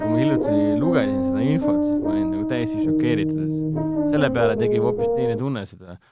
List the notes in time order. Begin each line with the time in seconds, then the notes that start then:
0.00 D#4
0.42 D4
0.81 C4
1.61 D4
2.04 D#4
2.83 D#3
3.76 D#4
3.96 D4
4.16 C4
4.37 A#3
4.56 G#3
4.98 A#3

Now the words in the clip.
kui ma hiljuti lugesin seda infot, siis ma olin nagu täiesti šokeeritud, et selle peale tegi hoopis teine tunne seda